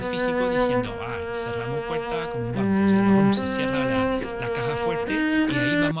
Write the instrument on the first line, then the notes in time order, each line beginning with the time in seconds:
cello
0.00 B3
0.84 A#3
2.54 G3
3.36 C4
4.23 A#3
5.07 D#4
5.50 D4